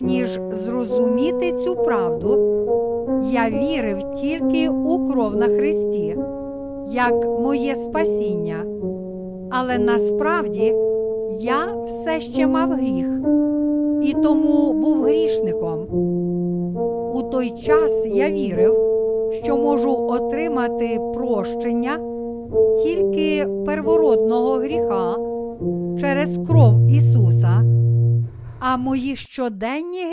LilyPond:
\new Staff \with { instrumentName = "tuba" } { \time 4/4 \tempo 4 = 68 fis4 b4 ais8 gis8 ais8 c'8 | cis'4 c'4 gis4 cis'4 | ais4 gis4 fis4 gis4 | a4 ais4 c'4 d'4 |
dis'4 a4 f4 ais4 | a8 g8 a4 ais2~ | ais4. a8 g4 a4 | ais4 f4 ais,2 | }